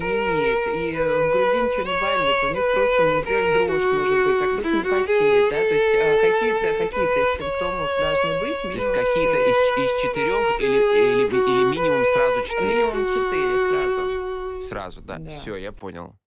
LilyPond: \new Staff \with { instrumentName = "violin" } { \time 4/4 \tempo 4 = 130 ais'2 b'2 | cis''4. b'4. ais'4 | fis'2 e'8 fis'8 gis'4 | a'2. b'4 |
cis''2. b'4~ | b'2 ais'4 gis'4~ | gis'8 fis'4 b'4. ais'4 | fis'1 | }